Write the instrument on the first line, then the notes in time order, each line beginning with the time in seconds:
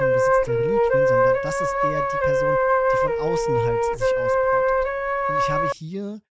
flute
0.00 C5
0.47 A#4
0.89 C5
1.34 C#5
2.21 C5
3.07 A#4
4.00 C5
4.84 C#5